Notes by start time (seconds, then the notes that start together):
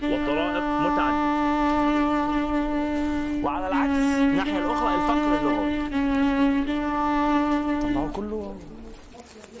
0.00 D4
3.70 C#4
4.45 D4
5.91 C#4
6.66 D4